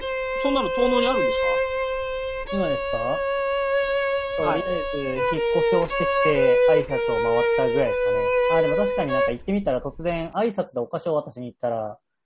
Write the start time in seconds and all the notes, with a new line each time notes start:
0.00 C5
2.46 C#5
5.15 B4
5.36 A#4
5.89 C#5
6.34 B4
6.89 A#4
7.84 B4
9.08 C#5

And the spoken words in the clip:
そんなの東能にあるんですか？今ですか？とりあえず、引っ越しをしてきて、挨拶を回ったぐらいですかね。あ、でも確かになんか行ってみたら突然、挨拶でお菓子を渡しに行ったら、